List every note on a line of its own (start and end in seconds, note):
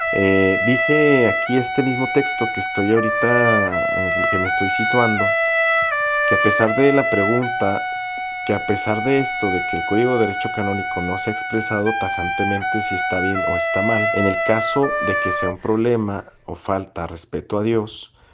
0.00 1.46 E5
1.46 2.94 F#5
2.95 3.69 D5
3.71 4.45 E5
4.45 5.18 F#5
5.18 5.91 E5
5.91 6.65 D5
6.66 7.40 E5
7.41 11.85 F#5
11.85 12.59 G5
12.60 13.34 F#5
13.34 14.81 E5
14.81 15.56 D5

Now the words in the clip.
Eh, dice aquí este mismo texto que estoy ahorita, en el que me estoy situando, que a pesar de la pregunta que a pesar de esto, de que el Código de Derecho Canónico no se ha expresado tajantemente si está bien o está mal, en el caso de que sea un problema o falta respeto a Dios,